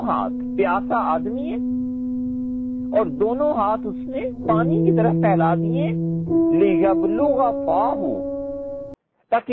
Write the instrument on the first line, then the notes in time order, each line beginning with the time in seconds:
tuba
0.00 B3
4.45 E3
6.29 E4
7.17 C#4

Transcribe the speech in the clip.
ہاتھ پیاسا آدمی ہے اور دونوں ہاتھ اس نے پانی کی طرف پھیلا دیے۔ لیبلو کا فا ہو تاکہ